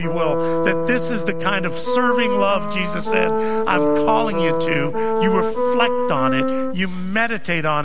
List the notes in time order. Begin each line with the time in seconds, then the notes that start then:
0.00 E3
1.83 B3
2.48 G#3
3.04 A3
3.69 D3
4.29 E3
4.91 A3
5.53 B3
6.13 C4